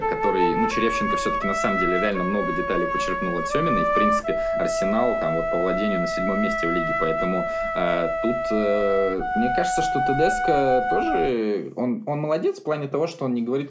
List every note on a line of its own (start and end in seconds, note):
0.00 0.70 A4
0.70 1.41 C#5
1.41 2.11 E5
2.13 3.49 C#5
3.49 4.20 D5
4.23 9.17 E5
9.18 11.29 F#5